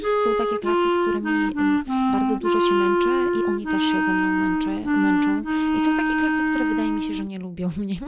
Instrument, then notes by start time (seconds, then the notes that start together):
clarinet
0.00 G#4
0.62 F4
1.21 D#4
1.52 D4
1.85 C4
2.40 F4
3.62 D#4
4.82 D4
5.42 D#4